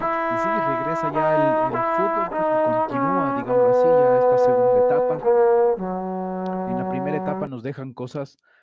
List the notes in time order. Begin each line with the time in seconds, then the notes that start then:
0.00 E4
1.14 D#4
1.73 E4
2.31 D#4
2.89 C#4
3.45 B3
5.23 A#3
5.77 F#3